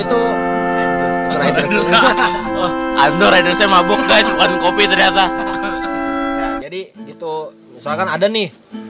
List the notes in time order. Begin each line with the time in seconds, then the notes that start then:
0.00 F3 C4 A4 F5
1.62 F4 C5 A5
2.43 C4 E4 G5
5.80 C#4 E5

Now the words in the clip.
itu riders, itu riders. oh, Ando rider saya mabok guys, bukan kopi ternyata. ya jadi gitu misalkan ada nih